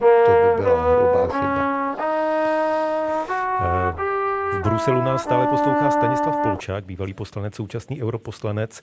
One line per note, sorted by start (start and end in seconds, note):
0.01 0.63 A#3
0.63 1.29 B3
1.31 1.97 C#4
1.98 3.28 D#4
3.28 3.94 F#4
3.98 4.63 G4
4.63 5.26 E4
5.26 6.58 D4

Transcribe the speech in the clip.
to by byla hrubá chyba. Eh, v Bruselu nás stále poslouchá Stanislav Polčák, bývalý poslanec, současný europoslanec.